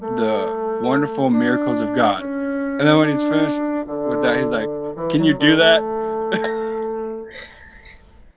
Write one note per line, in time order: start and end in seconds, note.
0.00 1.29 A3
1.31 2.16 D4
2.17 3.00 C#4
3.00 3.85 D4
3.86 4.93 D3
4.95 5.17 E3
5.18 5.38 F#3
5.38 5.58 D3
5.58 7.30 A3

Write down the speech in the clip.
the wonderful miracles of God. And then when he's finished with that, he's like, "Can you do that?"